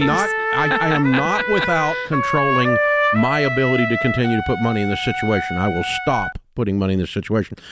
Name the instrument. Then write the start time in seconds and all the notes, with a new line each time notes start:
trumpet
0.00 A4
1.03 B4
2.11 C#5
2.64 D5
3.15 E5
4.23 F#5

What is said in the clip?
I'm not. I, I am not without controlling my ability to continue to put money in this situation. I will stop putting money in this situation.